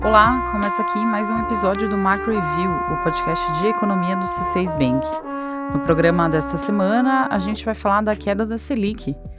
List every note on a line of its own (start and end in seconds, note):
0.02 1.73 F4
1.73 2.32 G4
2.33 4.64 F4
4.64 5.22 D#4
5.22 7.55 C#4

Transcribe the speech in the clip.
Olá, começa aqui mais um episódio do Macro Review, o podcast de economia do C6 Bank. No programa desta semana, a gente vai falar da queda da Selic.